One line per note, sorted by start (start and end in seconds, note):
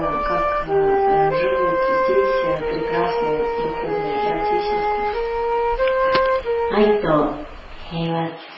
0.00 0.64 D5
0.67 1.30 G4
1.30 2.57 C5
2.59 3.85 A#4
3.85 5.13 G#4
5.13 5.77 A#4
5.77 6.41 C5
6.44 6.72 A#4
6.72 7.04 G#4